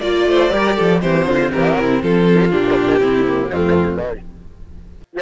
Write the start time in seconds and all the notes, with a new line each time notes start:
0.00 A#3 F4 D5
0.26 A3 C5
0.49 G3 G4 A#4
0.76 F3 A4
1.00 E3 C4 G4 C5
1.26 D3 F4
1.51 E3 G4 A#4
1.77 C3 E4
2.02 F3 F4 A4
2.51 A#2 D4 G4
2.99 C3 C4 E4
3.26 A#3
3.51 F2 A3 C4 F4